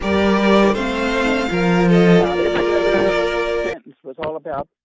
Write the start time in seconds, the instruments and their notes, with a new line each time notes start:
0.00 cello G3, viola G4, violin A#4 D5
0.73 cello A3, viola C4, violin C5 F5
1.48 cello F3, viola F4, violin A#4
1.88 violin A4 D#5
2.22 cello A#3, violin A#4 D5